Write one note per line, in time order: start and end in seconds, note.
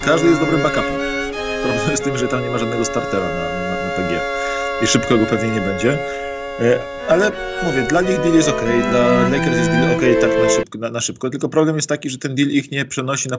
0.00 0.67 C#3
0.00 7.32 G#4
0.00 1.32 C#5
0.00 0.98 F5
0.67 1.33 C#4
0.98 1.31 F#5
1.32 2.01 C4
1.32 1.98 D#5
1.32 1.99 G#5
1.99 6.99 C#4
1.99 8.01 C#5
1.99 7.32 F5
6.99 7.32 B3
7.32 8.00 A#3
7.32 8.65 F#4
7.32 8.00 F#5
8.01 8.32 B3
8.01 10.01 B4
8.01 8.65 D#5
8.32 8.65 A3
8.65 9.00 G3
8.65 9.34 B3
8.65 9.31 E5
9.01 9.34 F#3
9.32 9.99 E3
9.32 10.63 E4
9.32 9.99 G5
9.99 10.63 A3
9.99 10.63 A4
9.99 10.63 C5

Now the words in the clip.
Każdy jest dobrym backupem. Problem jest z tym, że tam nie ma żadnego startera na, na, na PG i szybko go pewnie nie będzie. Yy, ale mówię, dla nich deal jest ok, dla Lakers jest deal ok tak na szybko, na, na szybko, tylko problem jest taki, że ten deal ich nie przenosi na